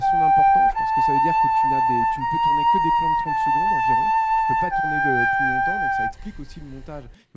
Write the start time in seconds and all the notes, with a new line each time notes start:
0.00 G5
0.74 A5
2.18 A#5
3.25 A5
4.70 G5